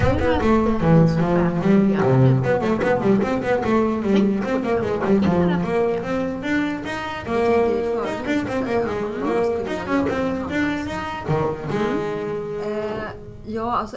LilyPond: \new Staff \with { instrumentName = "double bass" } { \time 4/4 \tempo 4 = 149 c'8 b8 a4 e4 f4 | g4 c4 b8 a8 b8 g8 | c'8 b8 a4 g4 c'8 ais8 | gis8 g8 f4 ais4 c'4 |
d'4 dis'4 ais2 | dis'8 d'8 c'8 ais8 gis4 ais4 | dis'8 cis'8 c'4 d'4 dis'4 | dis4 gis2. | }